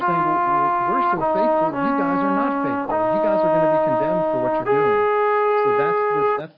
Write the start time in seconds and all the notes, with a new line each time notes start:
0.00 F4
1.19 D#4
1.72 C#4
2.90 D#4
4.65 G#4